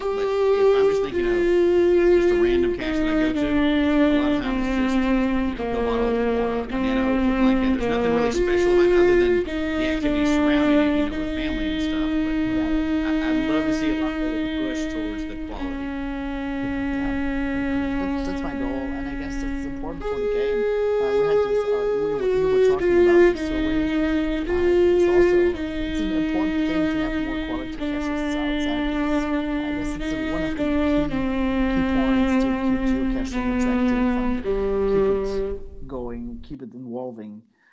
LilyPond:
\new Staff \with { instrumentName = "viola" } { \time 4/4 \tempo 4 = 54 g'4 f'4. dis'8 d'4 | c'4 ais4 c'4 ais8 f'8~ | f'8 dis'8 d'4 dis'2~ | dis'2 cis'2~ |
cis'2 gis'2 | fis'8 f'8 dis'4 f'4 dis'4~ | dis'4 d'2 dis'8 d'8 | c'2 b4 g4 | }